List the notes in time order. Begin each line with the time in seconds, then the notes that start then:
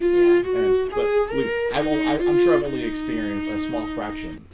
0.01 F4
0.44 F#4
0.91 G#4
1.29 A#4
1.76 D#4
2.19 F4
2.65 D#4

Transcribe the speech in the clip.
Yeah. And but believe me, I've only, I, I'm sure I've only experienced a small fraction